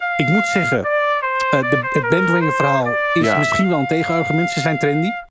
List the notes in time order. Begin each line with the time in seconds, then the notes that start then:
0.00 F5
0.83 D5
1.22 C5
1.62 D5
1.83 C5
2.03 A#4
2.41 C5
2.85 D5
3.22 E5
3.63 F5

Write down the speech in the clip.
Ik moet zeggen, eh, de, het bandwagon verhaal is Ja. misschien wel een tegenargument. Ze zijn trendy.